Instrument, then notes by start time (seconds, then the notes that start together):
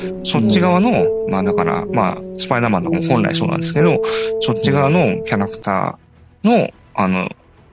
tuba
0.00 F#3
0.48 G#3
0.95 A3
1.39 G#3
1.86 F#3
2.83 E3
3.74 A3